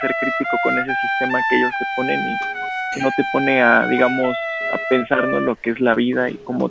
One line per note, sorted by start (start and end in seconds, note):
0.00 0.42 E5
0.43 0.85 F5
0.87 1.29 G5
1.29 1.71 A5
1.71 2.54 G5
2.54 2.96 F#5
2.99 3.81 G5
3.81 4.23 F#5
4.23 5.07 E5
5.10 5.53 D5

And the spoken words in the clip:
ser crítico con ese sistema que ellos te ponen y no te pone a, digamos, a pensar, ¿no? Lo que es la vida y cómo